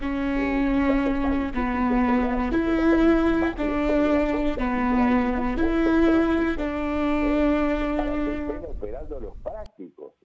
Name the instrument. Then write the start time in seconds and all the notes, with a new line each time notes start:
viola
0.00 C#4
1.53 B3
2.51 E4
3.57 D4
4.58 B3
5.57 E4
6.57 D4